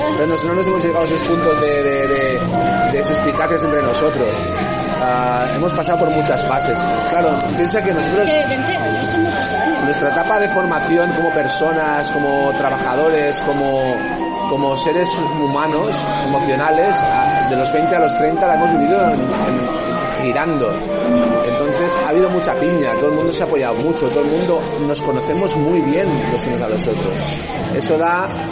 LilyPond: \new Staff \with { instrumentName = "flute" } { \time 4/4 \tempo 4 = 72 c''4. d''8 dis''4 f''8 dis''8 | d''4 dis''2 f''4~ | f''4 g''2.~ | g''1~ |
g''8 gis''8 ais''2 gis''4 | g''4 f''4 g''8 f''8 dis''4~ | dis''4 d''4 c''8 d''16 dis''16 c''4 | ais'2 a'2 | }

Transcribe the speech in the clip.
nos- no nos hemos llegado a esos puntos de, de, de, de suspicacias entre nosotros. Ah, hemos pasado por muchas fases. Claro, piensa que nosotros... Es que 20 años son muchos años. Nuestra etapa de formación como personas, como trabajadores, como, como seres humanos, emocionales, a- de los 20 a los 30 la hemos vivido en- en- girando. Entonces ha habido mucha piña, todo el mundo se ha apoyado mucho, todo el mundo nos conocemos muy bien los unos a los otros. Eso da